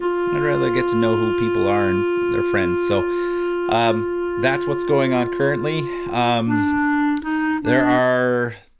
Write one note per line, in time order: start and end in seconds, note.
0.00 6.44 F4
6.46 7.22 D4
7.22 7.59 D#4
7.61 7.99 D4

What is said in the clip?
I'd rather get to know who people are and their friends. So um, that's what's going on currently. Um, there are,